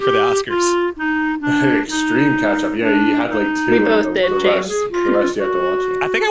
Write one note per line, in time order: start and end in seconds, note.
0.00 0.45 G4
0.47 0.93 F4
0.96 1.39 D#4
1.39 1.85 D4
1.88 2.80 D#4
2.80 3.26 D4
3.26 4.19 D#4
4.19 4.66 F#4
4.67 4.89 G#4
4.89 5.36 F4
5.36 6.28 F#4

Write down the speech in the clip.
for the Oscars. Extreme catch up. Yeah, you had like two. We both the, did, the James. Rest, the rest you had to watch. Them. I think I